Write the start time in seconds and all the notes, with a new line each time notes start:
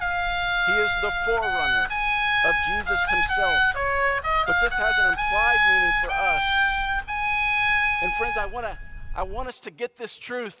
0.00 F5
1.41 F#5
1.89 G#5
2.86 F5
3.07 G#5
3.28 F#5
3.74 C#5
4.23 D#5
4.46 F5
4.70 F#5
5.16 G#5
6.08 G5
7.07 G#5